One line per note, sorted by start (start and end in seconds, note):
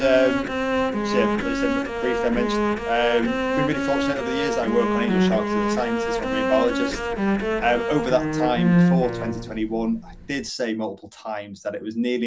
0.00 0.46 C#4
0.47 0.93 C4
0.93 1.39 G#3
1.41 1.85 C#4
1.85 2.31 A#3
2.35 2.77 G#3
2.77 3.23 A#3
3.25 3.71 C4
3.72 4.16 C#4
4.16 4.62 A#3
4.65 5.08 G#3
5.08 5.31 F#3
5.34 5.78 G#3
5.78 6.23 A#3
6.23 6.69 C4
6.69 6.92 C#4
6.94 7.16 A#3
7.16 7.40 G3
7.40 7.62 A3
7.62 8.09 A#3
8.09 8.55 D#3
8.55 9.01 F3
9.01 9.47 A#2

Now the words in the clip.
um so yeah, like I said briefly, I mentioned um, I've been really fortunate over the years. I work on angel sharks as a scientist or marine biologist. Um, over that time before 2021, I did say multiple times that it was nearly